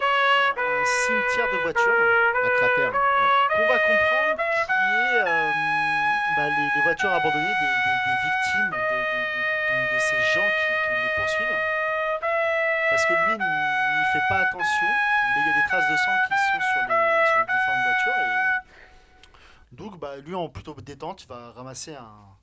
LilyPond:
\new Staff \with { instrumentName = "trumpet" } { \time 4/4 \tempo 4 = 103 cis''4 b'2 ais'4 | b'4 cis''4 dis''4. e''8 | fis''4 gis''2. | fis''2. dis''4~ |
dis''1~ | dis''4 e''2 fis''4~ | fis''4 gis''2 fis''4 | g''8 fis''8 e''4 fis''2 | }